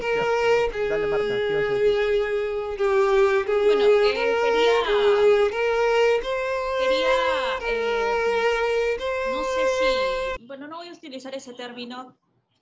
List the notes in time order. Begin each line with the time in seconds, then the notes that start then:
0.00 A#4
0.72 G#4
2.77 G4
3.46 G#4
4.15 A#4
4.85 G#4
5.51 A#4
6.23 C5
7.59 A#4
8.99 C5